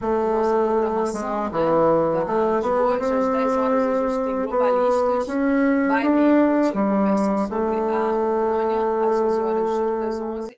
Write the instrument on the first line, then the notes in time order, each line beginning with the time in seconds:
bassoon
0.01 A3
1.12 G#3
1.51 E3
2.26 A3
2.61 B3
2.98 C4
4.50 B3
5.26 C#4
6.01 D4
6.73 G3
7.49 A3